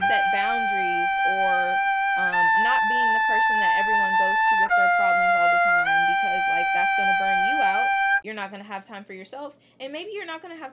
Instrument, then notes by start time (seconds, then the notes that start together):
trumpet
0.00 G5
2.32 A5
4.69 F5
5.84 G5